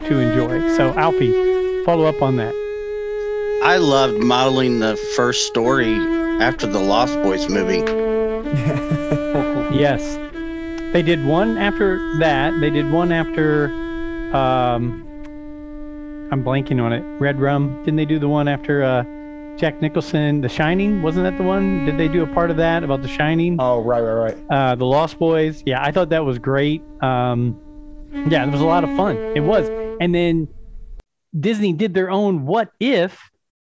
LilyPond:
\new Staff \with { instrumentName = "viola" } { \time 4/4 \tempo 4 = 64 dis'8 e'8 fis'4 gis'2~ | gis'2 e'4 d'4 | a4 d'2 e'4~ | e'1 |
d'1~ | d'2 cis'2~ | cis'4 d'2.~ | d'2 cis'4 a4 | }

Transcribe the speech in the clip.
to enjoy. So Alfie, follow up on that. I loved modeling the first story after the Lost Boys movie. Yes. They did one after that. They did one after um I'm blanking on it. Red Rum. Didn't they do the one after uh Jack Nicholson, The Shining? Wasn't that the one? Did they do a part of that about The Shining? oh, right, right, right. uh, the Lost Boys. Yeah, I thought that was great. Um, yeah, it was a lot of fun. It was. And then Disney did their own What If